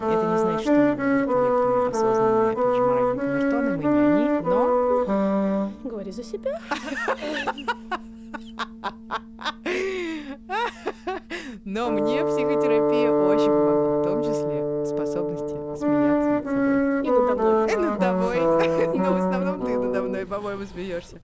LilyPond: \new Staff \with { instrumentName = "bassoon" } { \time 4/4 \tempo 4 = 95 a4 d'8 cis'8 b4 a4 | b4 cis'4 d'4 b4 | g4 a2.~ | a1~ |
a2~ a8. d4~ d16~ | d1~ | d4 d'4 cis'4 b8 a8 | gis8 fis8 e4 fis4 b,4 | }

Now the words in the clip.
Это не значит, что мы великолепные, осознанные, опять же, моральные камертоны, мы не они, но Говори за себя. Но мне психотерапия очень помогла, в том числе способности смеяться над собой. И надо мной. И над тобой. Но в основном ты надо мной, по-моему, смеешься.